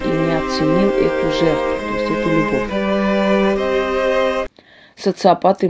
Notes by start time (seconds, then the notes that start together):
0.00 C4 D#4 G4 C5
0.89 A#3
1.77 G#3 C5
2.68 G3 G4 B4 D5
3.56 C4 C5 D#5